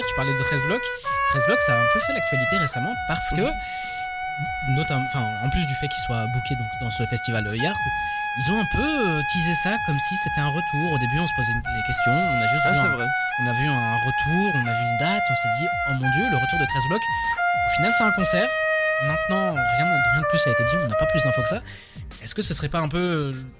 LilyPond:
\new Staff \with { instrumentName = "trumpet" } { \time 4/4 \tempo 4 = 89 b'4. cis''8 d''4 e''4 | fis''1~ | fis''2.~ fis''16 gis''8.~ | gis''1~ |
gis''4~ gis''16 fis''8 f''4. fis''8 gis''16~ | gis''4.~ gis''16 f''2 g''16~ | g''8. ais''4 f''4~ f''16 dis''4~ | dis''4 f''4 d''4 dis''4 | }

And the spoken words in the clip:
Tu parlais de 13 blocs. 13 blocs, ça a un peu fait l'actualité récemment parce que, notamment, enfin, en plus du fait qu'ils soient bookés donc dans ce festival euh, Yard, ils ont un peu euh, teasé ça comme si c'était un retour. Au début, on se posait les questions. On a juste ah vu un, vrai on a vu un retour, on a vu une date. On s'est dit, oh mon dieu, le retour de 13 blocs. Au final, c'est un concert. Maintenant, rien, rien de plus a été dit. On n'a pas plus d'infos que ça. Est-ce que ce serait pas un peu